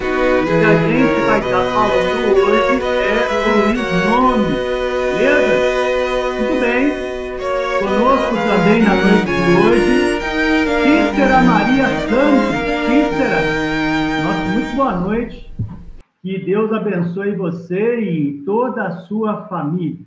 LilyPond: <<
  \new Staff \with { instrumentName = "violin" } { \time 4/4 \tempo 4 = 128 b'2 cis''4 dis''4~ | dis''4 cis''4 dis''4 e''4 | fis''4 dis''2.~ | dis''2.~ dis''8. cis''16~ |
cis''8. dis''4 f''4 fis''4 gis''16~ | gis''8. ais''4 g''4 f''4 g''16~ | g''4.~ g''16 f''2~ f''16 | g''1 | }
  \new Staff \with { instrumentName = "violin" } { \time 4/4 fis'4 gis'4 ais'4 b'4~ | b'4 cis''4 b'2 | cis''4 b'2.~ | b'2.~ b'8. cis''16~ |
cis''8. b'2 ais'4 cis''16~ | cis''8 b'16 ais'2.~ ais'16~ | ais'4~ ais'16 c''16 d''16 c''4 ais'4~ ais'16~ | ais'1 | }
  \new Staff \with { instrumentName = "viola" } { \time 4/4 dis'4 e'2 fis'4~ | fis'2. gis'4 | fis'1~ | fis'1~ |
fis'4.~ fis'16 gis'4 cis'8 dis'8 f'16~ | f'4.~ f'16 dis'4 d'4 dis'16~ | dis'2. d'4 | dis'1 | }
  \new Staff \with { instrumentName = "cello" } { \time 4/4 b4 e4 dis8 cis8 b,4 | b4 ais4 b8 ais8 gis4 | ais4 b2.~ | b2.~ b8. ais16~ |
ais8. b8 ais8 gis4 fis4 cis16~ | cis8. d'4 dis'4 ais8 gis8 g16~ | g16 f8 dis4 gis4 ais4~ ais16 | dis1 | }
>>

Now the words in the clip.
E o que a gente vai estar falando hoje é o Luiz IX. Beleza? Muito bem. Conosco também na noite de hoje, Cícera Maria Santos. Cícera, nosso muito boa noite. Que Deus abençoe você e toda a sua família.